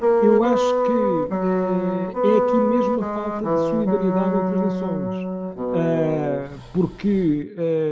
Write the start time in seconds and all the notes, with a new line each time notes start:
0.00 A#3
0.41 B3
1.30 F#3
2.13 B3
2.99 G#3
3.42 E3
3.85 F#3
5.55 B2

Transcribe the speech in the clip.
eu acho que uh, é aqui mesmo a falta de solidariedade entre as nações. Uh, porque